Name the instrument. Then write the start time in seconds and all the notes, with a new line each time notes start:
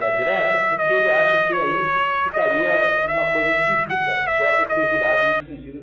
trumpet
0.00 E5
0.78 D#5
1.52 C#5
2.32 D#5
3.07 E5
3.89 F#5
4.26 E5
4.68 D#5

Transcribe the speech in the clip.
lá direto porque ele acha que aí ficaria uma coisa esquisita. Sócrates ter virado um estrangeiro